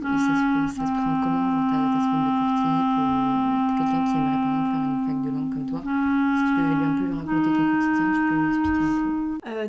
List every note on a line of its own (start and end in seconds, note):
0.00 0.72 C#4
0.75 5.81 C4
5.82 7.23 C#4
7.23 9.40 D#4